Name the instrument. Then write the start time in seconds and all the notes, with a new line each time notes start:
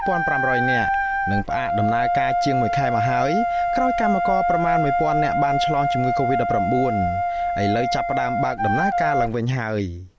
flute
0.00 G5
1.47 F5
8.57 G5
8.91 F5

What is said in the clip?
2500នាក់ និងផ្អាកដំណើរការជាង1ខែមកហើយ ក្រោយកម្មករប្រមាណ1000នាក់បានឆ្លងជំងឺ Covid-19 ឥឡូវចាប់ផ្ដើមបើកដំណើរការឡើងវិញហើយ